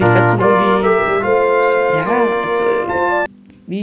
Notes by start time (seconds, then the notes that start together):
0.00 A#2 D4 F4 A#4
0.39 A#3 F4 A#4 D5
0.81 A3 G4 E5
1.06 G3
1.20 A3 F4 C5 F5
2.04 A#3 A#4 D5
2.88 F4 C5 A5
3.09 D5